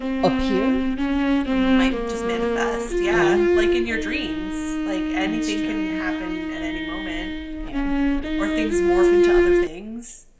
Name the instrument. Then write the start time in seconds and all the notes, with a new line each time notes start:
viola
0.00 C4
0.97 C#4
1.45 C4
1.91 A#3
2.90 F4
3.89 D#4
7.72 C#4
8.23 D#4
8.70 F4